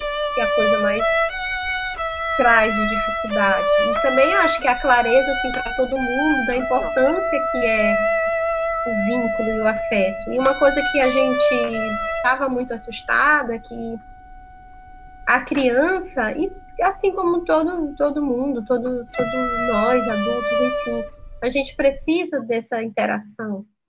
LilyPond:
\new Staff \with { instrumentName = "violin" } { \time 4/4 \tempo 4 = 91 d''4. e''8 fis''4 e''4~ | e''4 d''4 e''4 fis''4~ | fis''4 g''4 e''2~ | e''2.~ e''8. fis''16~ |
fis''8. d''4 e''4 fis''4~ fis''16~ | fis''1~ | fis''1~ | fis''4 e''4. d''4. | }